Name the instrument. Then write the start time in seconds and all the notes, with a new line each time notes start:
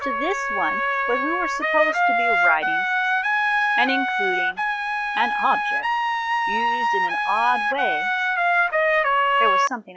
trumpet
0.00 C#5
1.61 D#5
1.94 F5
2.61 F#5
3.23 G#5
3.87 F#5
4.56 G#5
5.82 A#5
7.09 G#5
7.77 F#5
8.36 F5
8.72 D#5
9.04 C#5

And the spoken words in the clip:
to this one was we were supposed to be writing and including an object used in an odd way. There was something